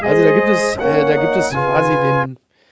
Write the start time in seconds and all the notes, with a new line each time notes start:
0.00 G#3 G#4 C5 D#5
0.78 A#3 C#4 C#5 F#5
1.14 D#4
1.50 C#3 F4 B4 G#5